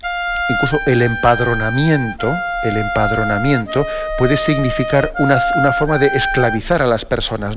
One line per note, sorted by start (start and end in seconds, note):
0.02 0.70 F5
0.70 2.16 G5
2.18 3.65 F5
3.65 5.12 D#5
5.13 5.85 F5
5.85 6.58 G5